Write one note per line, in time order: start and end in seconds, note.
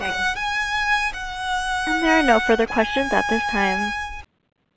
0.00 0.35 F#5
0.35 1.12 G#5
1.13 2.67 F#5
2.67 4.21 G#5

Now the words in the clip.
Thanks. There are no further questions at this time.